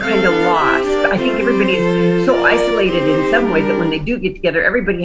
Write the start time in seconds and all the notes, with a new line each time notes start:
0.00 A3 C4 A4 F5
0.27 B3 D4
0.54 C4 G4 E5
0.61 E4
0.83 D4 D5
0.89 A#3
1.14 A3 C4 F4 C5
1.40 G3 G4
1.71 F3 F4 A4
2.27 A#3 A#4 D5
2.85 C4 D#4 G4 C5
3.39 G3 A#4
3.46 D4